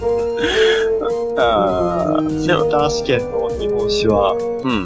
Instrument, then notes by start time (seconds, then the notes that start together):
tuba
0.01 A#3
0.53 A3
1.00 A#3
1.56 F#3
1.78 F3
2.04 D#3
2.56 A#3
3.08 B3
3.31 A#3
3.58 G#3
4.13 A#3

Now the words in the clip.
ああ。センター試験の日本史は、うん。